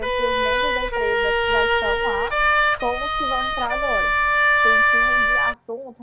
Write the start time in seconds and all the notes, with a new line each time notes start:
0.01 B4
0.91 A#4
2.30 D5
2.79 D#5
3.69 D5